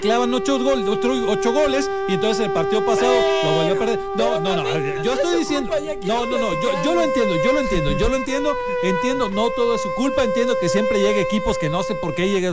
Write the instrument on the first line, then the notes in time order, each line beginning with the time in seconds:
violin
0.00 G4
6.20 C5
8.28 B4
9.32 C5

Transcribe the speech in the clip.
clavan ocho, gol, otro- ocho goles. Y entonces el partido pasado lo volvió a perder. No, no, no. también Yo estoy diciendo. No, no, no. Yo, yo lo entiendo, yo lo entiendo, yo lo entiendo. Entiendo, no todo es su culpa. Entiendo que siempre llega equipos que no sé por qué llegan